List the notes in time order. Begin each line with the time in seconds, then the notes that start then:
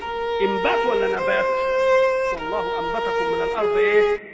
0.00 A#4
1.17 C5
2.37 A#4
3.58 G#4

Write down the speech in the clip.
إنبات ولا نبات؟ والله أنبتكم من الأرض إيه؟